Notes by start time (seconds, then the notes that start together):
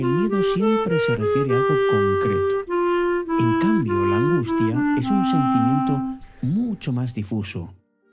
0.00 F4
0.28 G4
0.58 A4
0.87 A#4
1.18 G#4
1.47 G4
2.67 F4
3.24 E4
3.85 F4
4.44 E4
4.71 D4
5.00 C4